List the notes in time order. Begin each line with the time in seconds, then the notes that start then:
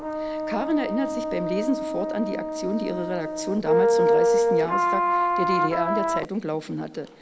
0.00 D#4
3.63 A#3
4.68 F4
5.70 E4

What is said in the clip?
Karen erinnert sich beim Lesen sofort an die Aktion, die ihre Redaktion damals zum 30. Jahrestag der DDR in der Zeitung laufen hatte.